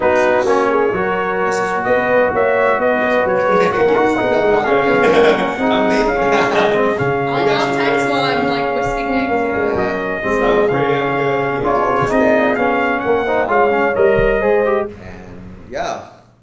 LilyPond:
<<
  \new Staff \with { instrumentName = "trumpet" } { \time 4/4 \tempo 4 = 129 b'4 cis''2. | dis''4 e''4 dis''4 cis''4 | fis''2 f''4 fis''4~ | fis''4 f''4 dis''4 f''4~ |
f''1~ | f''4 dis''2 f''4~ | f''4 cis''4 dis''4 f''4 | fis''4 f''4 dis''2 | }
  \new Staff \with { instrumentName = "horn" } { \time 4/4 fis'4. gis'8 ais'2 | b'4 cis''4 b'2 | ais'4 gis'2 ais'4 | gis'1~ |
gis'1 | ais'2 gis'2~ | gis'1 | ais'8 c''8 cis''2 c''4 | }
  \new Staff \with { instrumentName = "trombone" } { \time 4/4 dis'4 cis'4 fis'2~ | fis'1~ | fis'16 cis'16 fis'8 dis'4 cis'2 | dis'4~ dis'16 cis'4~ cis'16 c'8 cis'4~ |
cis'1~ | cis'2 c'4 cis'4~ | cis'4 f'4 dis'4 cis'4~ | cis'8 dis'8 f'8 cis'8 ais'4 gis'8 g'8 | }
  \new Staff \with { instrumentName = "tuba" } { \time 4/4 b4 ais4 fis2 | b4 ais4 b4 fis8 gis8 | ais8 dis'8 b8 gis8 cis'8 b8 ais4 | c'4 cis'4 gis4 cis4~ |
cis2 cis'4. c'8 | ais8 gis8 fis4 gis4 cis4~ | cis4 cis'4 c'4 b4 | ais4 gis4 g4 gis4 | }
>>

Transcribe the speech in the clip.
message um, message me or I don't know if you guys open. Gabe is like, don't bother me. I'm Okay. baking." I'm baking. I'll, I I'll text learn. while I'm like whisking eggs, you know. Yeah. So I'm free. I'm good. You we're guys always there. Yeah. Um, and yeah,